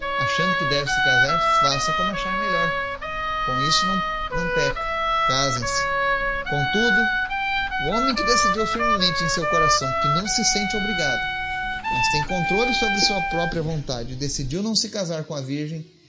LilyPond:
\new Staff \with { instrumentName = "oboe" } { \time 4/4 \tempo 4 = 142 cis''2 fis''4 e''4 | dis''4 cis''2 dis''4~ | dis''2~ dis''16 b'4 e''8.~ | e''4~ e''16 cis''2 fis''8.~ |
fis''4~ fis''16 g''4 fis''8 e''8 d''8.~ | d''16 e''8 d''8 cis''4 d''4 e''8.~ | e''16 fis''2.~ fis''8. | a''4 g''2. | }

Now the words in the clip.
achando que deve se casar, faça como achar melhor. Com isso não, não peca. Casem-se. Contudo, o homem que decidiu firmemente em seu coração que não se sente obrigado, mas tem controle sobre sua própria vontade e decidiu não se casar com a Virgem,